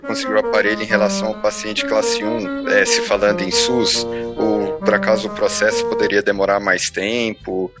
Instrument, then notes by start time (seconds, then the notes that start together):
bassoon
0.02 C#4
0.22 C4
0.42 A#3
0.63 G#3
0.88 G3
1.30 G#3
1.77 C#4
2.00 A#3
2.20 D#4
2.41 C#4
2.63 C4
2.84 A#3
3.06 G#3
3.26 F3
3.50 A#3
3.92 A#2
4.35 D#3
4.80 G3
5.25 G#3
5.68 A#3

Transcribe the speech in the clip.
conseguir o aparelho em relação ao paciente classe 1, é, se falando em SUS? Ou, por acaso, o processo poderia demorar mais tempo?